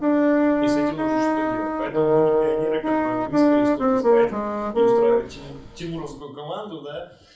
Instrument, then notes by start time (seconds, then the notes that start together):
bassoon
0.00 D4
0.96 D#4
1.92 D#3
2.82 D#4
3.31 D4
3.79 C4
4.02 A#3
4.31 G#3
4.74 A#3